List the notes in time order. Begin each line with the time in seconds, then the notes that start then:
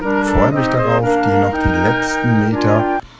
0.00 G3 D4 A#4
0.25 A4
0.49 C4 D#4 G4 D#5
0.77 G#4 C5
1.00 A#3 D4 A#4 F5
1.51 D#4 G5
2.50 D4 F4 G#5
2.78 G5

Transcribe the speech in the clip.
Freue mich darauf, dir noch die letzten Meter